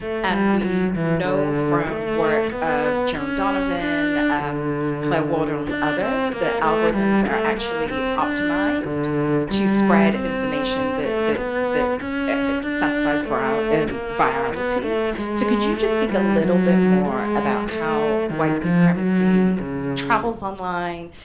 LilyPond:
\new Staff \with { instrumentName = "cello" } { \time 4/4 \tempo 4 = 95 a8 g8 fis8 e8 d4 a4 | b4 cis'4 d'4 d4~ | d4 d'8 c'8 ais8 a8 g8 a8 | ais8 c'8 d'4 d4 g4 |
c'4. a8 b4 cis'4 | d'4 a4 ais4 b8 a8 | gis4 a8 g8 fis4 gis4 | a4 dis8 f8 fis4 cis4 | }